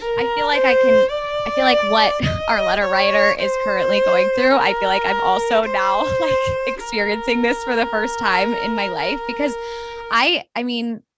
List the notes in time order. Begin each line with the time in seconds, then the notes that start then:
0.00 A#4
0.52 C5
1.09 D5
2.23 D#5
2.81 C#5
3.38 C5
4.50 A#4
5.63 C5
6.79 A#4